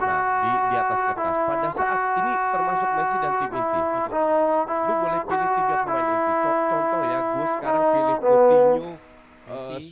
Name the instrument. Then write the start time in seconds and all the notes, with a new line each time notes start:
trombone
0.00 F#4
1.16 E4
1.77 F#4
3.52 E4
4.11 D#4
4.67 E4
5.30 F#4
5.87 E4
7.64 D#4
8.21 B3